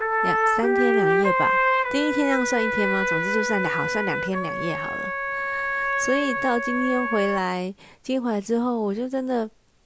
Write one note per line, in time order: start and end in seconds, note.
0.00 0.62 A4
0.63 1.24 G4
1.24 1.84 C5
1.84 4.31 B4
4.33 7.41 C#5